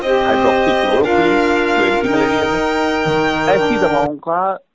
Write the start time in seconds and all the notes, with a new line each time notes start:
0.00 C4 G4 C5 D#5
1.02 D4 F4 A#4 F5
2.03 D#4 G5
3.05 D#3
3.56 D4